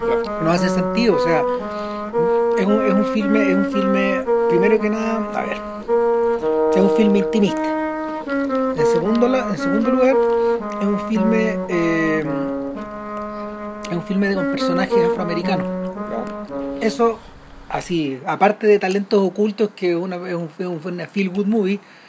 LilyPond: \new Staff \with { instrumentName = "bassoon" } { \time 4/4 \tempo 4 = 113 ais8 gis8 fis4 b4 gis4 | ais4 c'4 cis'4 c'4 | ais4 gis2 ais4 | dis2 dis'4. cis'8 |
c'8 ais8 gis4 cis'8 c'8 ais4 | gis4 fis4 gis4 cis4 | gis2. cis'8 c'8 | ais8 gis8 fis4 gis4 cis4 | }